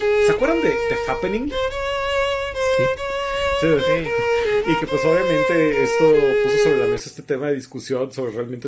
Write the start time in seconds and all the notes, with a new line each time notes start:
0.00 G#4
0.38 A#4
1.50 C5
1.70 C#5
2.54 C5
2.96 C#5
3.77 C5
4.04 A#4
4.45 G#4
4.63 A#4
4.87 C5
5.71 A#4
6.13 G#4